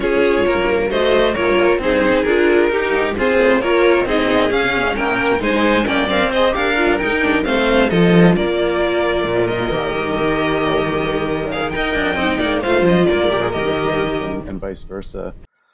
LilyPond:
<<
  \new Staff \with { instrumentName = "violin" } { \time 4/4 \tempo 4 = 133 cis''2 dis''4 cis''4 | c''4 ais'2 c''4 | cis''4 dis''4 f''4 g''4 | gis''4 g''8 f''8 dis''8 f''4 g''8~ |
g''8 f''4 dis''4 d''4.~ | d''4 dis''2.~ | dis''4. f''8 g''2 | f''8 dis''8 d''4 dis''2 | }
  \new Staff \with { instrumentName = "violin" } { \time 4/4 gis'4 ais'4 c''4 ais'4 | gis'2 g'4 gis'4 | ais'4 gis'2 ais'4 | c''4 d''4 c''8 ais'4.~ |
ais'8 c''4 a'4 ais'4.~ | ais'1~ | ais'2 dis''4. d''8 | c''4 ais'2. | }
  \new Staff \with { instrumentName = "viola" } { \time 4/4 f'2 fis'4 f'4 | dis'4 f'4 dis'4 c'4 | f'4 dis'4 cis'2 | dis'4 cis'8 ais'8 gis'8 g'8 f'8 dis'8 |
d'8 c'4 f'2~ f'8~ | f'4. g'2~ g'8~ | g'4. gis'8 ais'4 dis'4 | f'4. g'16 gis'16 g'2 | }
  \new Staff \with { instrumentName = "cello" } { \time 4/4 cis'4 ais4 a4 ais4 | c'4 d'4 dis'4 f'4 | ais4 c'4 cis'4 ais4 | gis4 ais8 c'4 d'4 dis'8~ |
dis'8 a4 f4 ais4.~ | ais8 ais,4 dis2~ dis8~ | dis2 dis'8 d'8 c'8 ais8 | a8 f8 ais8 ais,8 dis2 | }
>>